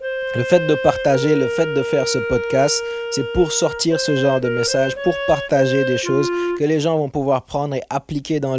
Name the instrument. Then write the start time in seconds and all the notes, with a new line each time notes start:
clarinet
0.00 C5
1.09 A#4
3.89 C5
4.41 A#4
4.68 C5
4.95 C#5
5.52 C5
6.03 F4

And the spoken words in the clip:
le fait de partager, le fait de faire ce podcast, c'est pour sortir ce genre de message, pour partager des choses que les gens vont pouvoir prendre et appliquer dans